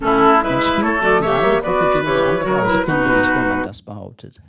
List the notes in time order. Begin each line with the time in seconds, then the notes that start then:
0.01 A3 C#4 E4 A4
0.40 G#3 E4 B4 E5
0.81 A3 A4 C#5
0.99 F#4 D5
1.21 G4 C#5 E5
1.42 A#3
1.62 B3 F#4 B4 D5
2.03 E3 G4 C#5
2.41 F#3 F#4 A#4
2.64 E4 B4
2.85 B2 D#4 F#4